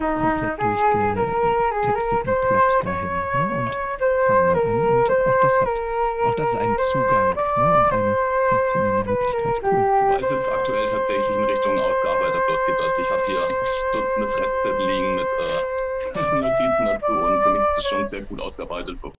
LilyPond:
\new Staff \with { instrumentName = "flute" } { \time 4/4 \tempo 4 = 106 dis'4 gis'4 ais'4 gis'8 ais'8 | c''4 cis''2 c''4 | ais'4 c''4 ais'2 | c''4 d''4 c''2 |
b'8 ais'8 g'4 c''2~ | c''1~ | c''1~ | c''8 d''8 e''4 d''4. cis''8 | }